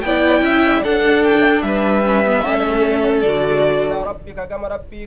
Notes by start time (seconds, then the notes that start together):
0.00 B3 D5 G5
0.06 E4
0.41 C#4 E5
0.83 D4 A4 F#5
1.23 G5
1.62 G3 B4 E5
2.04 C#4
2.25 B3
2.44 A3 C#4 A4
3.21 D3 F#4 D5